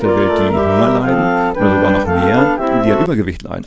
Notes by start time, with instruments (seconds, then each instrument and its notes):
0.00 bassoon A#3, clarinet F4 D5, flute A#4
0.27 bassoon A3
0.52 bassoon G3, clarinet G4 E5
1.01 bassoon F3, clarinet C4 F5, flute A4
1.54 bassoon G3, clarinet D4 G5, flute B4
2.04 bassoon A3, clarinet C4 F5, flute A4
2.33 bassoon B3, clarinet D4
2.56 bassoon C4, clarinet E4 E5, flute G4
2.84 clarinet F#4, flute A4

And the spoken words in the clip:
der Welt, die Hunger leiden oder sogar noch mehr, die an Übergewicht leiden.